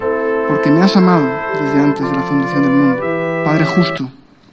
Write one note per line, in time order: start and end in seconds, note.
0.00 1.46 A3
0.00 0.97 C4
0.00 1.00 E4
0.00 0.97 A4
0.97 1.97 E4
0.97 2.50 A4
0.97 1.97 C5
1.46 1.96 G3
1.98 2.98 F3
1.98 2.97 F4
1.98 3.01 D5
2.51 3.51 B4
2.97 3.98 E3
2.97 3.97 G4
2.97 3.98 E5
3.51 3.98 C#5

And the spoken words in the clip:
porque me has amado desde antes de la fundación del mundo. Padre justo,